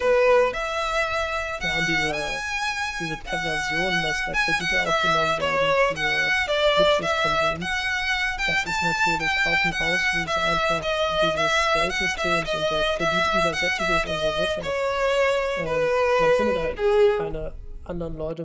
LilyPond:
\new Staff \with { instrumentName = "violin" } { \time 4/4 \tempo 4 = 111 b'4 e''2 fis''4 | gis''2 fis''2 | gis''8 fis''8 e''4 cis''4 fis''4 | d''4 e''4 fis''4. g''8 |
a''4 g''4 fis''4 e''4 | dis''4 e''4 fis''8 e''8 dis''4 | e''4 fis''8 e''8 dis''4 cis''4~ | cis''4 b'2 gis'4 | }